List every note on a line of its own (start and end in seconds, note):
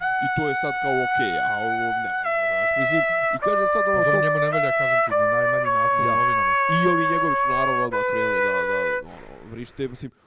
0.00 2.24 F#5
2.24 3.37 E5
3.41 4.52 D5
4.52 5.08 E5
5.10 5.64 D5
5.64 7.91 C#5
7.91 9.04 B4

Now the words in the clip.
i to je sad kao okej, okay, a ovo ne valja, znaš, mislim, i kažem sad ono... Pa dobro, to... njemu ne valja, kažem ti, ni najmanji naslov ja. u novinama. I ovi njegovi su naravno odmah krenuli da, da ono, vrište, mislim,